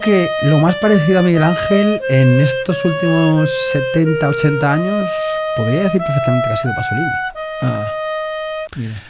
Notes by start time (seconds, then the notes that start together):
0.00 D#5
0.65 D5
1.33 D#5
2.00 C5
2.67 C#5
3.34 C5
4.02 A#4
4.67 D#5
5.98 E5
6.65 F#5
7.34 D#5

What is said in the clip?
que lo más parecido a Miguel Ángel en estos últimos 70, 80 años, podría decir perfectamente que ha sido Pasolini. Ah. Mira.